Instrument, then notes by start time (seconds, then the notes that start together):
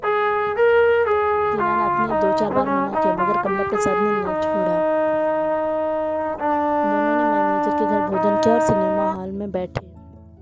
trombone
0.03 G#4
0.56 A#4
1.06 G#4
1.59 F4
2.09 D#4
2.51 C4
2.64 C#4
2.93 D#4
3.18 F4
3.46 G4
3.73 G#4
4.26 D#4
6.39 D4
8.12 D#4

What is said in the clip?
दीनानाथ ने दो चार बार मना किया, मगर कमला प्रसाद ने न छोड़ा। दोनों ने मैनेजर के घर भोजन किया और सिनेमा हॉल में बैठे।